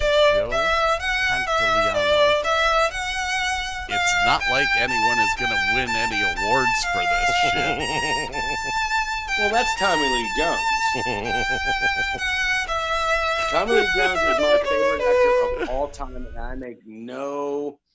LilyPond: \new Staff \with { instrumentName = "violin" } { \time 4/4 \tempo 4 = 123 d''4 e''4 fis''4 e''4 | d''4 e''4 fis''2 | f''4 g''4 a''4 g''4 | a''8 g''8 a''4 f''2 |
ais''4 a''2 g''8 a''8 | ais''4 a''2 g''4~ | g''4 fis''4 e''2 | fis''4 e''8 d''8 cis''8. b'4~ b'16 | }